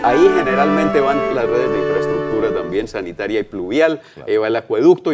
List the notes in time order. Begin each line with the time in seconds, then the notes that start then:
0.00 B3 D4 D5 G5
0.23 A3 F#5
0.44 G3 B4 E5
0.91 A3 A4 C#5
1.16 G4
1.39 D3 F#4 A4 D5